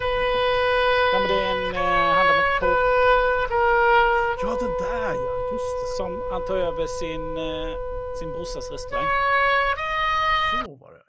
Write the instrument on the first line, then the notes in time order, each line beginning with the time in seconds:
oboe
0.00 B4
1.74 C#5
2.61 B4
3.49 A#4
4.36 B4
8.91 C#5
9.76 D#5